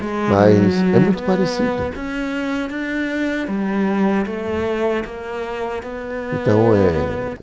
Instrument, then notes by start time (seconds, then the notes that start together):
cello
0.00 G#3
0.37 F#3
1.13 B3
1.95 C#4
2.70 D4
3.47 G3
4.26 A3
5.04 A#3
5.82 B3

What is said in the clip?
mas é muito parecido. Então, é,